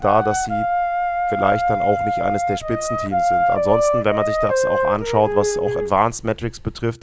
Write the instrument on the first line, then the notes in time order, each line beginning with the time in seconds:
flute
0.00 F#5
0.48 F5
2.61 D#5
3.10 F5
3.55 D5
4.06 D#5
4.49 C5
5.00 A#4
5.22 G#4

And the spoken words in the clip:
da, dass sie vielleicht dann auch nicht eines der Spitzenteams sind. Ansonsten, wenn man sich das auch anschaut, was auch Advanced Metrics betrifft,